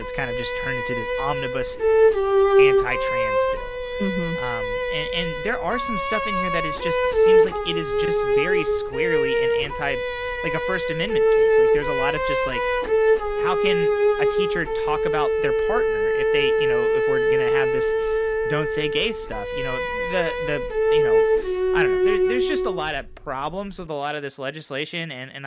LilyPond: \new Staff \with { instrumentName = "viola" } { \time 4/4 \tempo 4 = 84 b'2~ b'8 a'8 g'4 | c''4 b'2. | cis''4. b'8 a'8 gis'4.~ | gis'8 ais'4 b'2 a'8~ |
a'8 b'8 c''8 b'8 a'8 gis'4.~ | gis'8 a'2.~ a'8~ | a'2. b'4~ | b'4 a'4 fis'2 | }